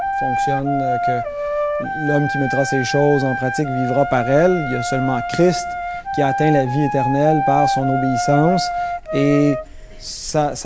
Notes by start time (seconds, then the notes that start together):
0.00 G5
0.64 F5
1.24 D5
1.83 G5
3.63 F5
6.04 G5
6.64 G#5
7.24 G5
7.80 F5
9.05 D#5